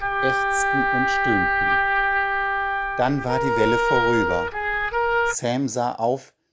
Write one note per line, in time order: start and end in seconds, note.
0.00 3.27 G4
3.27 4.50 A#4
4.52 4.92 G#4
4.92 5.33 A#4